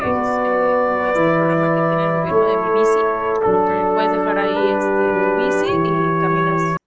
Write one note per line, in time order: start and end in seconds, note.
0.00 1.15 B3
0.00 1.15 F#4
0.00 2.29 B4
0.00 2.26 D5
1.15 2.28 E3
1.15 3.41 E4
2.28 3.43 A3
2.28 4.55 A4
2.28 3.41 C#5
3.41 4.57 F#3
3.41 5.67 D4
3.41 4.54 A4
4.55 5.12 G3
4.55 6.77 G4
4.55 5.65 B4
5.12 5.68 F#3
5.65 6.77 E3
5.65 6.77 E4
5.65 6.77 C#5